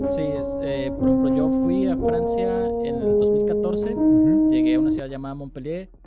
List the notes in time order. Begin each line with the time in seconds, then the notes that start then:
0.00 C#4
1.00 C4
2.02 A#3
3.00 G#3
3.96 D#4